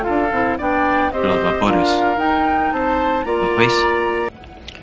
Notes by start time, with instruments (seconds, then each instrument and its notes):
0.00 clarinet F4, oboe A4, flute F5
0.08 bassoon D4
0.31 bassoon C4, clarinet E4
0.58 bassoon B3, clarinet D4, oboe D5, flute G5
1.11 bassoon C4, clarinet G4, oboe C5, flute D#5
1.63 bassoon D4, clarinet F4, oboe A#4, flute F5
2.17 clarinet D#4, bassoon D#4, flute G5
2.72 bassoon C4, oboe C5, flute A5
3.24 bassoon A#3, clarinet F4, oboe D5, flute A#5